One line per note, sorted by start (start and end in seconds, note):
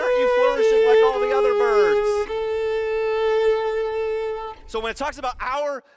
0.00 0.57 B4
0.57 1.13 A4
1.13 2.26 G#4
2.27 4.54 A4